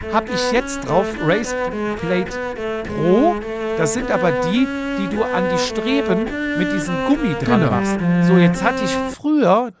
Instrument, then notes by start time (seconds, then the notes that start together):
cello
0.01 A3
0.27 B3
0.57 C#4
0.86 A3
1.17 D4
1.44 B3
1.71 G#3
1.97 A#3
2.29 B3
2.56 A3
2.88 G#3
3.42 A3
4.00 B3
4.55 C#4
5.16 B3
5.68 A3
6.30 D4
6.86 C4
7.15 A#3
7.44 A3
7.70 G3
7.99 F3
8.54 C4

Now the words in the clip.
habe ich jetzt drauf, Raceplate Pro. Das sind aber die, die du an die Streben mit diesem Gummi dran Genau. machst. So, jetzt hatte ich früher